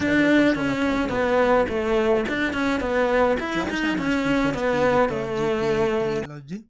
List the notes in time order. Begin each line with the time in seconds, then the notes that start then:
0.00 D4
0.55 C#4
1.09 B3
1.68 A3
2.28 D4
2.53 C#4
2.80 B3
3.39 E4
3.69 D#4
3.98 C#4
4.54 B3
5.09 A3